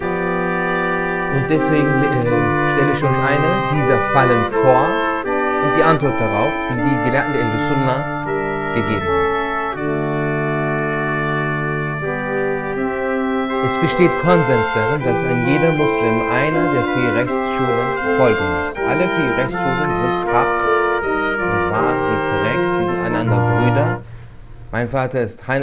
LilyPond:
<<
  \new Staff \with { instrumentName = "oboe" } { \time 4/4 \tempo 4 = 80 d''2 g'4 d''4 | dis''4 d''4 c''4 d''4 | g''4 f''2 e''4~ | e''4 d''2.~ |
d''4 e''2 f''4 | g''2 f''4 e''4 | f''4 g''4 f''8 dis''8 d''4 | dis''8 d''8 c''2 ais'4 | }
  \new Staff \with { instrumentName = "trumpet" } { \time 4/4 g'2. b'4 | c''4 b'4 a'4 g'4 | a'2. ais'4 | a'4 fis'2. |
g'2 c''2 | b'4 c''4. b'8 c''4~ | c''4 ais'4 a'4 ais'4~ | ais'2~ ais'8 a'8 f'4 | }
  \new Staff \with { instrumentName = "saxophone" } { \time 4/4 b2 c'4 f'4 | g'4. f'8 e'4 d'4 | e'4 d'2. | cis'4 a2. |
b4 c'4 g'4 a'4 | g'8 f'8 e'4 f'4 g'4 | c'8 d'8 e'4 f'2 | dis'8 f'8 g'4 f'8. dis'16 d'4 | }
  \new Staff \with { instrumentName = "tuba" } { \time 4/4 f2 dis4 d4 | c4 g4 a4 b4 | cis'4 d'4 d4 g4 | a4 d2. |
g4 c'4. b8 a4 | e4 a4 d'4 c'8 ais8 | a4 g4 f4 ais8 a8 | g8 f8 dis4 f4 ais,4 | }
>>